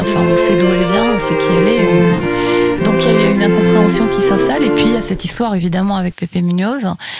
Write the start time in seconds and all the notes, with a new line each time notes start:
0.00 A3 F4 C5
0.60 A#3 D5
0.88 G4 A#4
1.04 G#4
1.16 D#3 G4 C5
1.77 F3 F4 A4
2.07 D#4
2.18 A#2 D4 F4 A#4
2.76 E3 C4 G4 C5
3.35 F3 F4 A4
3.93 C3 G4
4.25 A#3 E4
4.51 D3 A3 D4 F4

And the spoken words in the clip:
Enfin, on sait d'où elle vient, on sait qui elle est. on- Donc il y a une incompréhension qui s'installe. Et puis il y a cette histoire évidemment avec Pépé Munoz